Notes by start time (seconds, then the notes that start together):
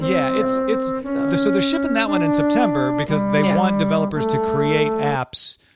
0.00 C4
1.03 C#4
2.05 D4
3.07 G3
4.14 A3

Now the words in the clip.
Yeah, it's it's so. so. they're shipping that one in September because they Yeah. want developers to create apps